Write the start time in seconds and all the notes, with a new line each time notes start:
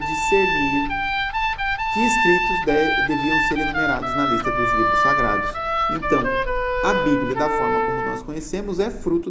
0.00 A5
0.89 G5
1.33 A5
1.58 G5
1.77 A5
2.67 G5
3.09 A5
3.55 G5
3.74 F5
4.01 E5
4.43 D5
5.53 E5
6.01 D5
6.23 C5
6.46 B4
7.35 A4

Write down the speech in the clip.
discernir que escritos de, deviam ser enumerados na lista dos livros sagrados. Então, a Bíblia, da forma como nós conhecemos, é fruto